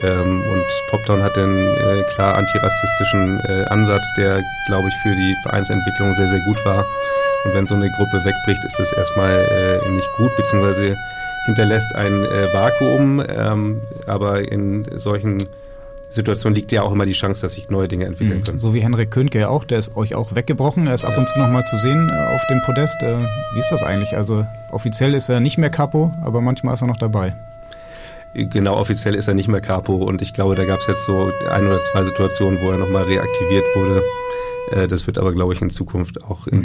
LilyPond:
\new Staff \with { instrumentName = "violin" } { \time 4/4 \tempo 4 = 55 cis''4 d''4 e''4 fis''4 | g''4 fis''4 cis''4 fis''4 | d''4 cis''4 fis''4 d''4 | cis''1~ |
cis''2.~ cis''16 dis''8 e''16~ | e''4~ e''16 dis''4 e''4.~ e''16~ | e''1 | cis''2 b'2 | }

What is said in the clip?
Ähm, und Popdown hat einen äh, klar antirassistischen äh, Ansatz, der, glaube ich, für die Vereinsentwicklung sehr, sehr gut war. Und wenn so eine Gruppe wegbricht, ist es erstmal äh, nicht gut, beziehungsweise hinterlässt ein äh, Vakuum. Ähm, aber in solchen Situationen liegt ja auch immer die Chance, dass sich neue Dinge entwickeln mhm. können. So wie Henrik Könke auch, der ist euch auch weggebrochen. Er ist ab ja. und zu noch mal zu sehen äh, auf dem Podest. Äh, wie ist das eigentlich? Also offiziell ist er nicht mehr Capo, aber manchmal ist er noch dabei. Genau, offiziell ist er nicht mehr Capo und ich glaube, da gab es jetzt so ein oder zwei Situationen, wo er nochmal reaktiviert wurde. Äh, das wird aber, glaube ich, in Zukunft auch in mhm.